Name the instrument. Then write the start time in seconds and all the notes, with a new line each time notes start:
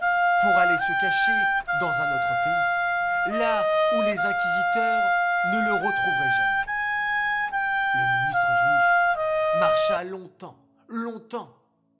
clarinet
0.00 F5
0.78 G5
1.66 F5
3.30 D#5
4.16 F5
5.81 G5
6.66 G#5
7.50 G5
8.32 F5
9.15 D#5